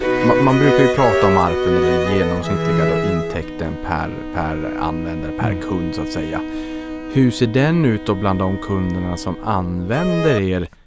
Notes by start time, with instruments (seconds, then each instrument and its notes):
0.00 cello B2, viola D#4, violin F#4 B4
0.47 cello B3, viola F#4, violin B4 D#5
0.96 cello A#3, viola G4, violin C#5 E5
1.43 cello B3, viola F#4, violin B4 D#5
2.05 viola G#4
2.19 viola A4
2.41 cello E3, viola G#4, violin E5
3.38 cello B3, viola D#4, violin F#5
9.91 viola G#4, violin D#5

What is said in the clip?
Man, man brukar ju prata om ARPUN, eller den genomsnittliga då, intäkten per, per användare, per Mm. kund så att säga. Hur ser den ut då bland de kunderna som använder er